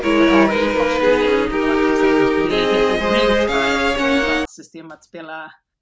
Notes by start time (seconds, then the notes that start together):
0.00 G#3 E4 A#4 C#5
0.29 G3
0.48 G#3 D#4 B4
0.75 A#3
1.00 B3 G#4
1.25 C#4
1.50 D#4 G4 A#4
2.49 C4 G#4 D#5
2.99 G#3 G#4 C5
3.47 C#4 C#5 F5
3.96 A#3 C#4 F#5
4.22 D#4